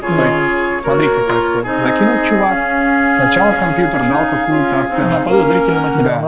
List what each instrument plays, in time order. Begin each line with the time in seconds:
0.00 bassoon C#3, clarinet F4, oboe G#4, flute C#5
0.83 bassoon A#3, clarinet F#4, oboe A#4
1.24 clarinet F4
1.63 bassoon C4, clarinet D#4, oboe G#4, flute D#5
2.45 bassoon C#4, clarinet C#4, flute F5
3.26 bassoon C#3
4.06 clarinet D#4
4.48 bassoon C#4, clarinet F4
4.89 bassoon C4, clarinet D#4
5.27 bassoon A#3, clarinet C#4, oboe A#4
5.68 flute F#5